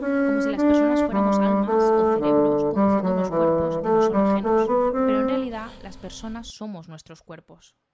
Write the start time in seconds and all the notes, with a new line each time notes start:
0.00 C#4
0.55 D4
1.11 G3
1.66 A3
2.18 D3
2.74 G3
3.02 F#3
3.29 E3
3.82 A3
4.12 G3
4.43 A3
4.66 B3
4.92 C4